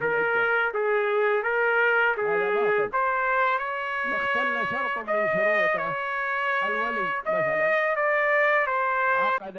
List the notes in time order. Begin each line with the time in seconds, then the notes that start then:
0.00 A#4
0.73 G#4
1.43 A#4
2.17 G#4
2.92 C5
3.58 C#5
5.07 D#5
5.77 C#5
7.25 D#5
7.96 D5
8.66 C5